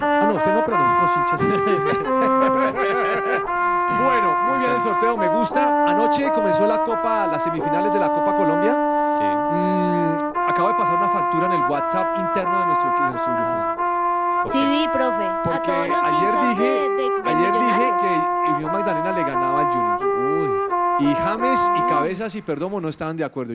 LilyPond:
\new Staff \with { instrumentName = "trombone" } { \time 4/4 \tempo 4 = 87 d'8 dis'8 f'4 g'4 c'4 | g'4 f'2~ f'8 dis'8 | d'4 dis'4 e'4 d'4~ | d'2. f'4~ |
f'4 e'4 f'4 e'4 | f'4 e'2 f'4 | g'4 f'2 e'4 | f'4 g'4 f'8 e'8 f'4 | }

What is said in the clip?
Ah, no, usted no, pero a nosotros hinchas. bueno, muy bien el sorteo, me gusta. Anoche comenzó la Copa, las semifinales de la Copa Colombia. Sí. Mm, acabo de pasar una factura en el WhatsApp interno de nuestro, de nuestro grupo. Ah, ¿por Sí vi, profe. Porque a todos los ayer hinchas dije, de, de, de ayer dije Millonarios. que Unión Magdalena le ganaba al Junior. Uy. Y James Mm. y Cabezas y Perdomo no estaban de acuerdo.